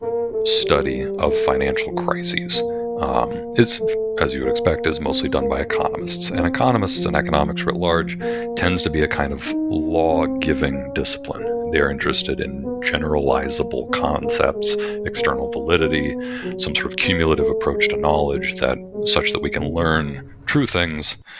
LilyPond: \new Staff \with { instrumentName = "tuba" } { \time 4/4 \tempo 4 = 95 ais8 a8 g4 a4 f4 | ais2 a4 ais4 | c'8 ais8 a8 f8 c'4 f4~ | f4 ais2 dis'4 |
c'4 cis'4 ais4 fis4 | b4 ais4 b8 ais8 gis4 | ais4 b4 fis4 b8 a8 | gis4 fis4 gis4 cis4 | }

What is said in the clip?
study of financial crises um, is, as you would expect, is mostly done by economists. And economists and economics writ large tends to be a kind of law-giving discipline. They're interested in generalizable concepts, external validity, some sort of cumulative approach to knowledge that such that we can learn true things